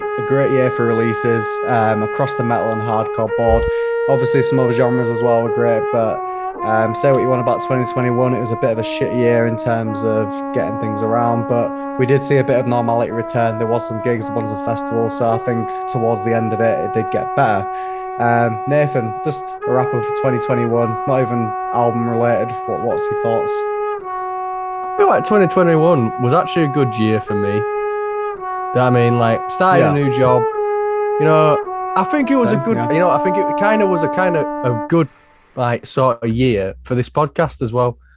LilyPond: \new Staff \with { instrumentName = "trombone" } { \time 4/4 \tempo 4 = 55 gis'2. ais'4~ | ais'4 gis'8 fis'8 f'2 | dis'4 cis'2. | e'4 cis'4 fis'2~ |
fis'2 gis'4 fis'4~ | fis'4 gis'4 fis'2~ | fis'4 gis'4 fis'4. gis'16 a'16 | gis'4 fis'8 e'8 d'2 | }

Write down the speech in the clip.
a great year for releases um, across the metal and hardcore board. Obviously, some other genres as well were great, but um, say what you want about 2021, it was a bit of a shit year in terms of getting things around, but we did see a bit of normality return. There was some gigs, ones of festivals, so I think towards the end of it, it did get better. Um, Nathan, just a wrap up for 2021, not even album related. What, what's your thoughts? I feel like 2021 was actually a good year for me. Do you know what I mean? Like, starting Yeah. a new job. You know, I think it was a good, yeah. you know, I think it kind of was a kind of a good, like, sort of year for this podcast as well.